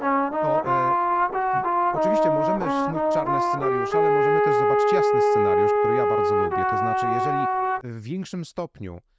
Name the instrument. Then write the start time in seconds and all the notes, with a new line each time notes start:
trombone
0.00 C#4
0.31 D#4
0.65 F4
1.33 F#4
1.64 F4
1.94 D#4
2.63 C#4
2.93 D#4
3.25 F4
3.61 G4
3.91 G#4
6.50 F#4